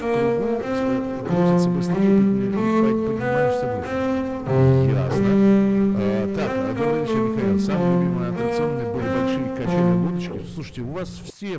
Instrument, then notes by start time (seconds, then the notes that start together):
double bass
0.00 A#3
0.61 C4
1.28 F3
1.93 G3
2.56 A3
3.19 B3
3.85 C4
4.47 C3
5.13 G3
6.46 C4
6.75 A#3
7.07 A3
7.39 G3
7.72 F3
8.35 A#3
9.01 C4
9.65 F3